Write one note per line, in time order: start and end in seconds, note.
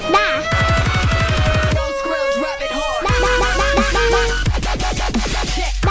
0.00 0.43 D#5
0.43 0.84 E5
0.84 1.06 F#5
1.07 1.29 E5
1.29 1.73 D#5
1.75 2.60 C#5
2.60 3.04 D#5
3.07 3.51 B4
3.52 3.92 C#5
3.92 4.37 A#4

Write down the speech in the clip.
Dá!